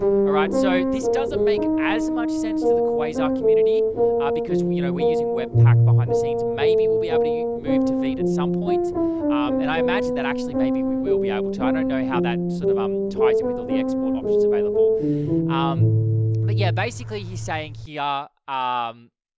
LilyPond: \new Staff \with { instrumentName = "tuba" } { \time 4/4 \tempo 4 = 114 g4 c'4 ais8 gis8 dis'4~ | dis'4 ais4 c'8 a4 ais8~ | ais8 f4 ais4 ais,4 ais8~ | ais8 a4 ais4 c'4 f8~ |
f8 f'8 e'8 d'8 c'8 b4. | c'4 g4 c'4 f4 | g4 a8 b8 c'4 gis4 | a8 d8 e4 a,2 | }